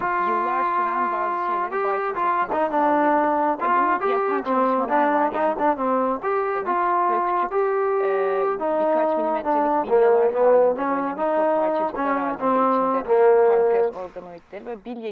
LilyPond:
\new Staff \with { instrumentName = "trombone" } { \time 4/4 \tempo 4 = 138 f'1 | g'4 f'8. dis'8 d'4.~ d'16~ | d'16 f'4 g'4 c'4 d'8.~ | d'16 dis'8 d'8 c'4 g'4 f'8.~ |
f'4~ f'16 g'2~ g'8 dis'16~ | dis'4.~ dis'16 d'4 ais4 b16~ | b8. cis'4 dis'4.~ dis'16 cis'8~ | cis'8 c'4. ais2 | }